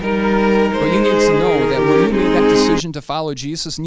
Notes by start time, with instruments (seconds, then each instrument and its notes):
0.00 cello G3, viola D#4, violin A#4
0.72 cello G#3, violin C5
1.04 violin G#4
1.40 cello D#3, violin A#4
1.75 violin G4
1.93 viola C#4
2.10 cello G#3, viola C4, violin D#4 G#4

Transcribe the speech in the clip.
But you need to know that when you made that decision to follow Jesus and